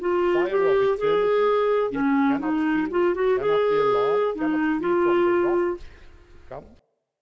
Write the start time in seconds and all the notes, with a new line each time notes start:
0.00 F4
0.49 G4
0.97 G#4
1.90 C#4
2.38 D#4
2.90 F4
3.14 F#4
3.39 G#4
4.35 D#4
4.80 F4